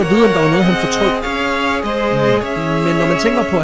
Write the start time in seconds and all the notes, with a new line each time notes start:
0.00 A#3 A#4 C#5 F#5
0.59 C4 G#4 D#5
1.21 C#4 C#5 F5
1.83 G#3 C5 D#5
2.39 C#4 C#5 E5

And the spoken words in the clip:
at vide, om der var noget, han fortrød. Mm. Men når man tænker på, at